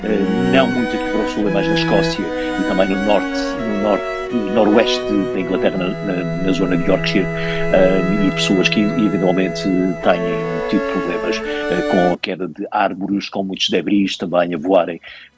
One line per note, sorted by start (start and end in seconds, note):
0.00 0.71 F#3
0.00 0.74 C#4
0.00 0.74 A#4
0.00 1.44 F#5
0.74 1.44 B3
0.74 1.45 D#4
0.74 2.88 B4
1.44 2.15 E3
1.44 2.19 E4
1.44 2.14 G#5
2.14 2.87 B3
2.14 2.87 D#4
2.14 3.57 F#5
2.87 4.30 A#3
2.87 3.58 C#4
2.87 4.31 C#5
3.58 5.74 F#4
3.58 4.29 E5
4.30 5.01 B3
4.30 10.02 B4
4.30 5.37 D#5
5.01 5.72 B2
5.38 11.44 E5
5.72 10.01 E3
5.72 10.00 G#4
10.00 10.39 A3
10.00 12.14 A4
10.00 11.45 C#5
10.41 10.74 B3
10.74 11.08 C#4
11.08 11.44 A3
11.44 12.15 D4
11.44 12.15 D5
11.44 12.15 F#5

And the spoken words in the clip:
não muito aqui para o sul, é mais na Escócia e também no norte, no norte noroeste da Inglaterra, na, na, na zona de Yorkshire, um, e pessoas que eventualmente tenham tido problemas uh, com a queda de árvores, com muitos debris também a voarem